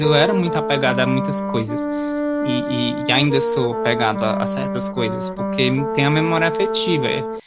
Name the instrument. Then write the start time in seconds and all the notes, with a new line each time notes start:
bassoon
0.00 A#3
0.43 A3
0.83 G3
1.66 D4
3.28 A#3
3.69 A3
4.12 G3
4.94 F#3
5.35 G3
5.75 A3